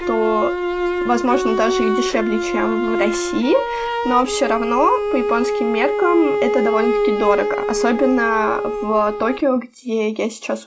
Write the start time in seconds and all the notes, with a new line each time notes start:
0.00 F4
1.27 F#4
2.14 F4
3.41 A#4
4.24 G#4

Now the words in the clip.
то, возможно, даже и дешевле, чем в России, но все равно по японским меркам это довольно-таки дорого, особенно в Токио, где я сейчас